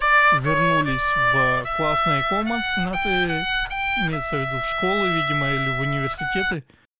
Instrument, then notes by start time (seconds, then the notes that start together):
oboe
0.00 D5
0.44 C#5
0.84 D5
1.64 E5
2.45 F#5
2.92 G5
3.27 F#5
3.69 G5
4.11 E5
6.17 F#5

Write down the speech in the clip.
вернулись в классные комнаты, имеется в виду в школы, видимо, или в университеты,